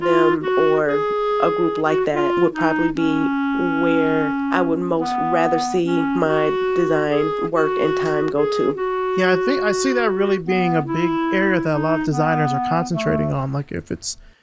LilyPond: \new Staff \with { instrumentName = "clarinet" } { \time 4/4 \tempo 4 = 144 f'4 fis'4 gis'2~ | gis'8 fis'8 f'4 dis'4 cis'4~ | cis'1 | b2 cis'4 fis'4~ |
fis'4 gis'4 fis'2 | gis'4 fis'2.~ | fis'4 b4 e'2 | dis'4 b2 a4 | }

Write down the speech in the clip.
them or a group like that would probably be where I would most rather see my design work and time go to. Yeah, I think I see that really being a big area that a lot of designers are concentrating on. Like if it's